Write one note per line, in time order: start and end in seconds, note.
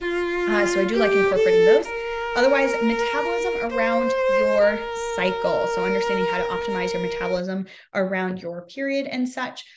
0.00 0.93 F4
0.94 1.34 G4
1.34 1.80 A4
1.84 3.69 A#4
3.69 4.60 C5
4.60 7.37 A#4